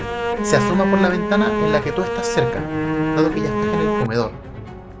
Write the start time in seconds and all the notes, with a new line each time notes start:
0.00 A#3
0.37 G#3
0.73 G3
1.11 G#3
1.82 A#3
2.58 D#3
3.33 G#3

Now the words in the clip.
se asoma por la ventana en la que tú estás cerca, dado que ya estás en el comedor.